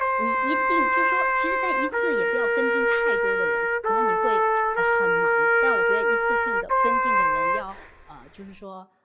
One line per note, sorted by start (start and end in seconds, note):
0.00 1.90 C5
1.92 3.83 A#4
3.84 4.75 A4
4.75 6.66 A#4
6.69 7.65 C5